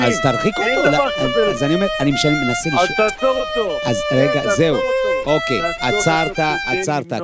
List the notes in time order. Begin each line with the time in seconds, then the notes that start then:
0.00 E5
0.52 F5
1.05 D5
1.56 D#5
2.10 F5
2.63 G5
3.18 D#5
3.68 D5
4.72 C5
5.28 E5
5.78 F5
6.34 G5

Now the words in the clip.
אז תרחיק אין אותו. דבר לא, אז- כזה. אז אני אומר, אני משנה- מנסה אז לשאול. תעצור אותו. אז כן, רגע, תעצור זהו. אותו. אוקיי, תעצור עצרת, עצרת.